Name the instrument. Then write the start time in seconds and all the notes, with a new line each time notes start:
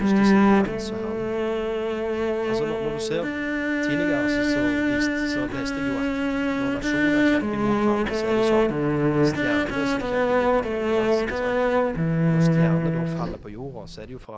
cello
0.00 G3
0.66 A3
3.21 D4
5.52 C#4
6.82 D4
7.41 G#3
8.09 A3
8.69 D3
9.35 D4
9.69 C#4
10.00 B3
10.63 A3
11.30 B3
11.96 E3